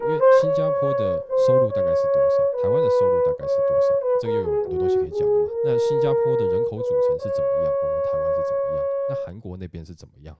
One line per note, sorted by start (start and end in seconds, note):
0.00 0.19 A#4
0.19 0.40 C5
0.40 1.25 C#5
1.28 1.69 C5
1.69 2.53 C#5
2.53 3.37 B4
3.39 4.01 C#5
4.01 4.23 B4
4.24 4.44 A#4
4.44 4.65 G#4
4.65 5.07 F#4
5.10 5.47 G#4
5.47 6.74 A#4
6.76 7.18 B4
7.18 9.30 C#5